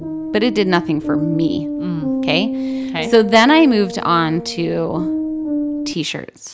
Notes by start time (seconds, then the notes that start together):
0.00 D#4
1.03 D4
2.00 C4
2.96 A#3
4.96 D#4
5.44 D4